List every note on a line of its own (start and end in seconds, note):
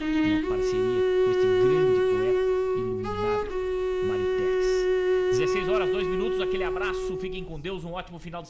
0.00 0.43 D#4
0.43 3.04 F#4
3.04 3.47 G#4
3.50 7.44 F#4